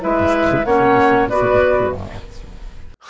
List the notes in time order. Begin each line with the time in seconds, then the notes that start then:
0.00 G#3 E4 B4 E5
0.64 A#3 C#4 C#5 F#5
1.28 B3 F#4 B4 D5